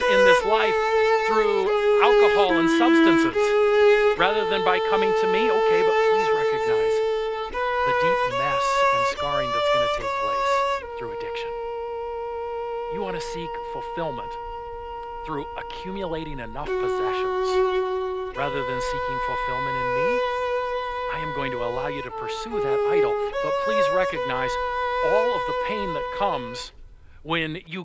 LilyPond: \new Staff \with { instrumentName = "violin" } { \time 4/4 \tempo 4 = 72 b'8 a'4. gis'4 e'4 | gis'4 a'2.~ | a'4 b'4 cis''4 d''4 | cis''4 ais'2.~ |
ais'1 | fis'2 b'2~ | b'2~ b'8 a'8 gis'4 | cis''4 b'2. | }